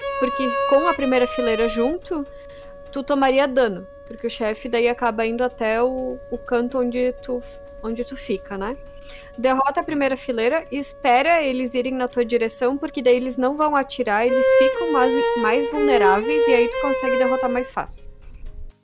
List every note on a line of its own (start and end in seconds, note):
0.00 0.98 C#5
1.00 1.94 D#5
1.94 14.24 C#5
14.27 14.74 C5
14.74 15.72 A#4
15.74 16.23 G#4
16.23 16.71 A#4
16.71 17.70 C5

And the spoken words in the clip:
porque com a primeira fileira junto, tu tomaria dano. Porque o chefe daí acaba indo até o, o canto onde tu, onde tu fica, né? Derrota a primeira fileira espera eles irem na tua direção, porque daí eles não vão atirar, eles ficam mais, mais vulneráveis e aí tu consegue derrotar mais fácil.